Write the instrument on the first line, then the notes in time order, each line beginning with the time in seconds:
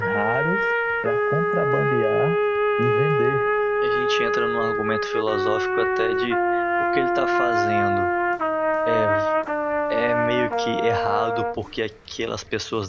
trumpet
0.00 A#4
1.04 G#4
5.27 F#4
6.30 F4
8.40 D#4
9.47 D4
10.51 A#3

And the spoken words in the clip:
raros para contrabandear e vender. A gente entra num argumento filosófico até de o que ele está fazendo é, é meio que errado porque aquelas pessoas